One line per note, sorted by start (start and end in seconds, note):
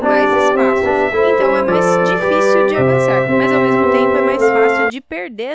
0.00 0.27 C4
0.00 0.55 D4
0.00 1.12 G4
0.00 0.56 D5
0.31 0.52 B3
0.52 0.80 C4
0.52 0.82 C4
0.52 1.65 E5
0.83 1.10 B3
0.83 1.11 D4
1.11 1.38 A3
1.11 1.67 E4
1.11 2.17 C5
1.38 1.65 G3
1.66 2.20 F3
1.66 2.20 A4
1.66 2.74 D5
2.17 2.75 G3
2.17 3.27 G4
2.17 2.72 B4
2.74 3.27 C3
2.74 3.28 C5
2.74 4.37 E5
3.27 3.81 C4
3.27 4.90 C4
3.27 4.37 G4
3.82 4.37 B3
4.37 4.90 A3
4.37 4.90 A4
4.37 4.90 F5